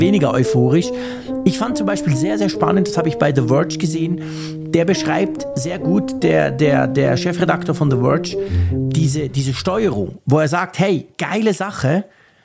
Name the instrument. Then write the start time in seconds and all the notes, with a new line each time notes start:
tuba
0.00 C4
0.42 A3
0.81 B3
1.26 C4
1.69 D4
2.11 D#4
2.53 G#3
2.94 A#3
3.32 D#3
4.92 D#4
5.36 C#4
5.81 C4
6.21 A#3
6.62 C4
7.02 F3
7.87 G3
8.08 F3
8.31 G3
8.47 F2
8.70 C3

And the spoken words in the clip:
weniger euphorisch. Ich fand zum Beispiel sehr, sehr spannend, das habe ich bei The Verge gesehen. Der beschreibt sehr gut, der, der, der Chefredakteur von The Verge, diese, diese Steuerung, wo er sagt, hey, geile Sache,